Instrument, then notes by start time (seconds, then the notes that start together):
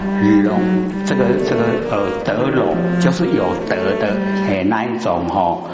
cello
0.00 G3
0.44 F#3
0.93 G3
1.38 A3
1.83 A#3
2.26 D#3
2.73 F3
3.17 A#3
3.62 A3
4.08 G3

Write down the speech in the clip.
龙这个这个呃德龙就是有德的诶那一种哈